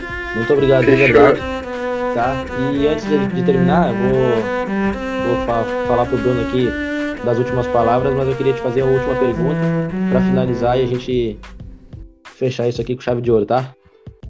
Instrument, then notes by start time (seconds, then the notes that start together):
cello
0.00 F4
0.56 E4
1.08 D4
1.38 C4
1.63 B3
2.19 C4
2.47 B3
2.76 A3
3.02 G3
3.31 F3
3.86 G3
4.14 A3
4.40 B3
4.67 G3
4.93 C4
5.50 B3
6.04 C#4
6.61 D4
7.17 B3
8.22 A#3
8.80 B3
9.34 E3
9.91 F#3
10.46 B2